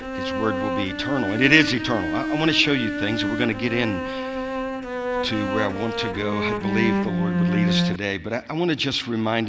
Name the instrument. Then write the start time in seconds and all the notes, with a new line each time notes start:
cello
0.00 C4
0.86 D4
1.76 D#4
2.63 D4
3.52 C4
4.83 B3
5.29 C4
5.70 A#3
6.16 G#3
6.61 G3
7.05 F3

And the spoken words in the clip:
His word will be eternal, and it is eternal. I, I want to show you things, and we're going to get in to where I want to go. I believe the Lord would lead us today, but I, I want to just remind